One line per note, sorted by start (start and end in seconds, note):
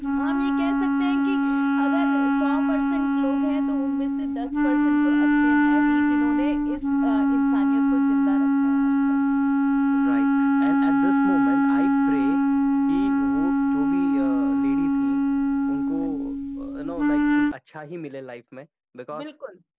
0.00 4.52 C#4
4.52 6.78 D4
6.78 16.97 C#4
16.97 17.52 D4